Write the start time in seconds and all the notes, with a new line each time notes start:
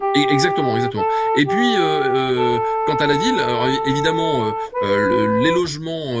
0.00 G4
0.95 A4
1.43 G4
2.35 A4
4.72 B4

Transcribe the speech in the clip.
Exactement, exactement. Et puis, euh, euh, quant à la ville, alors évidemment, euh, euh les logements,